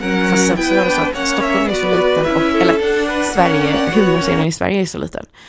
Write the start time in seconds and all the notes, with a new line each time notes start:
0.00 F#3 C#4 A#4 F#5
0.55 B3 E4 B4 G5
0.86 D4
1.13 A#3 C#4 C#5 F#5
1.42 E5
1.65 B3 F#4 B4 D5
2.23 C#4 E4 E5
2.52 A4
2.79 D4 F#5
3.07 B4
3.32 A#3 C#4 C#5
3.63 D5
3.90 B3 F#4 C#5
4.18 A#3 C#4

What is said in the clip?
fast sen så var det så att Stockholm är så liten och, eller Sverige, humorscenen i Sverige är så liten.